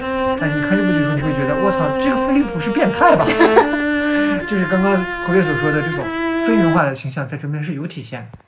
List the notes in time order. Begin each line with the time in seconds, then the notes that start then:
0.00 C4
0.38 D4
1.20 C4
2.40 A#3
3.20 A3
3.59 D4
4.40 F4
6.01 E4